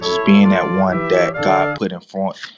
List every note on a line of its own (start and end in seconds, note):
0.00 0.23 A3
0.00 0.44 E4
0.00 0.89 A4
0.00 0.42 C#5
0.23 0.41 G3
0.41 0.85 F3
0.41 0.88 F4
0.41 0.86 D5
0.89 1.34 E3
0.89 1.36 G4
0.89 1.13 B4
0.89 1.33 E5
1.13 1.33 C#5
1.33 1.78 D3
1.33 1.78 A4
1.33 1.78 D5
1.33 1.78 F5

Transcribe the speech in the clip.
just being that one that God put in front